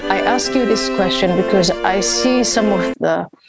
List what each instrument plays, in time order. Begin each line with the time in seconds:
0.00 cello B3, viola D4, violin G4 D5
0.42 viola C4, cello C4, violin E5
1.24 cello A3, violin F4 C5
1.67 cello A#3, viola A#3, violin D5
2.51 cello A3, viola C4, violin C5